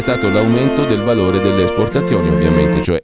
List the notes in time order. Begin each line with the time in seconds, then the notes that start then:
0.00 A3 C4 F4 F5
0.50 D#5
0.95 A#3 D5
1.90 F3 A3 C5
2.41 D#4